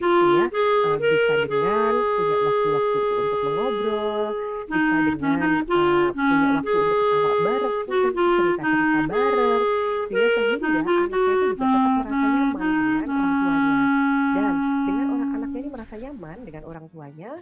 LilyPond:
\new Staff \with { instrumentName = "clarinet" } { \time 4/4 \tempo 4 = 122 f'4 gis'4 ais'4 gis'4~ | gis'1~ | gis'4. dis'4 cis'8 dis'8 f'8~ | f'8 cis'4 gis'2~ gis'8 |
fis'8 f'4 dis'4 gis'4.~ | gis'8 ais'4 dis'8 f'8 fis'4 c'8~ | c'8 cis'4 dis'4 cis'4.~ | cis'1 | }